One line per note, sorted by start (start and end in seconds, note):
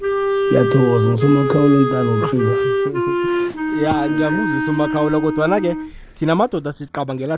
0.00 1.17 G4
1.17 2.35 G#4
2.35 2.91 G4
2.91 3.50 F4
3.53 5.89 D#4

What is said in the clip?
ngiyathokoza ngisomakhawulo ntana ngokuhluzana ya ngiyamuzwisa umakhawulo kodwana-ke thina amadoda siqabangela